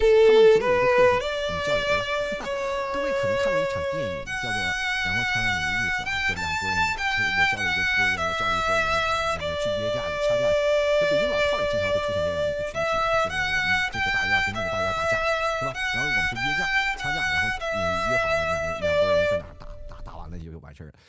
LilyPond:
\new Staff \with { instrumentName = "violin" } { \time 4/4 \tempo 4 = 99 a'4 b'4 d''2 | cis''2. fis''4~ | fis''2 g''8 a''4 g''8~ | g''8 fis''4 e''2 d''8~ |
d''1~ | d''4 e''4 fis''4 g''4 | e''2 fis''4 g''4 | fis''4 e''2 d''4 | }